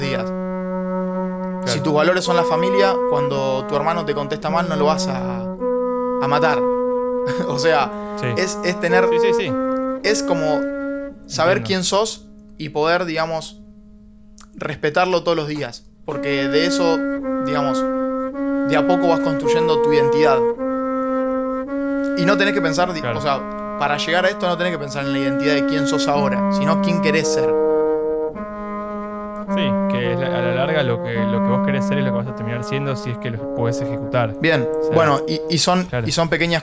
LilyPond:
\new Staff \with { instrumentName = "bassoon" } { \time 4/4 \tempo 4 = 54 fis2 b4 gis4 | fis4 b2 gis4 | ais8 c'8 cis'4 gis2~ | gis2~ gis8 cis'4 c'8~ |
c'8 cis'4 ais4 c'4 cis'8~ | cis'8 gis2 cis'4 g8~ | g8 dis4 gis4 g8 f4 | g4 gis4 cis4 dis4 | }